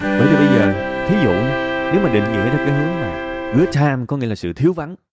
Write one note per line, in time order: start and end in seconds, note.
0.00 0.69 G3
0.00 0.71 D4
0.00 3.75 G4
0.00 0.72 B4
0.69 3.72 C3
0.69 3.75 E4
0.69 3.75 C5